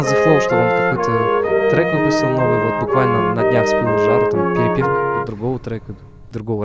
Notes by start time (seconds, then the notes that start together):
0.00 G#3 G#4 C5 D#5
0.28 F#3
0.49 F3 A4 F5
0.94 A#3 F4 A#4 C#5
1.20 G#3
1.43 G3 A#3 D#5
1.70 F3
1.92 D#3 D#4 G#4
2.18 G4
2.37 G#3 G#4 C5
2.87 G3 F4 C#5
3.15 F3
3.37 G3 D#4 A#4 D#5
3.85 G#3 G#4 C5
4.32 F3 C#4 C#5
4.55 D#4
4.80 C#3 F4 A#4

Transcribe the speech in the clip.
The Flow, что он какой-то трек выпустил новый, вот буквально на днях с пылу жару, там перепевка какого-то другого трека другого